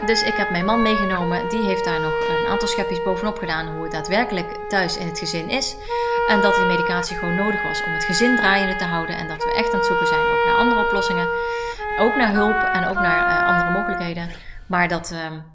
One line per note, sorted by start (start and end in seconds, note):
0.00 0.59 G#4
0.59 1.18 C#5
1.19 3.54 A#4
3.54 5.88 G#4
5.88 7.05 A#4
7.07 9.39 G#4
9.39 11.74 A#4
11.78 12.33 G#4
12.33 12.92 F#4
12.94 14.12 F4